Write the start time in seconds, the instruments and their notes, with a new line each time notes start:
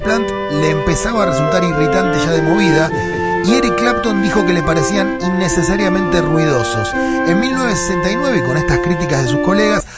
0.00 tuba G3, viola G4, flute B4, clarinet D5
1.13 tuba C4, flute C5, clarinet E5
1.44 tuba A#3
1.69 tuba A3, clarinet F5
1.76 viola C4
2.03 viola D4
2.28 tuba G3, viola E4, flute A#4, clarinet G5
2.88 tuba F3, viola F4, flute A4, clarinet A5
3.47 tuba A#3, flute D5, clarinet G5
4.03 tuba C4, viola E4, flute C5
4.33 tuba D4, viola F4
4.62 tuba E4, viola G4
4.91 tuba C4, viola E4
5.19 viola F4, tuba F4, clarinet A5
5.48 tuba E4
5.77 tuba D4, flute D5
6.05 tuba C4
6.30 tuba A#3, clarinet G5
6.92 tuba C4, viola E4, flute C5
7.49 tuba F3, viola F4, clarinet A5
8.68 tuba F4
9.24 tuba D4, flute D5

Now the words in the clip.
Plant le empezaba a resultar irritante ya de movida y Eric Clapton dijo que le parecían innecesariamente ruidosos. En 1969, con estas críticas de sus colegas,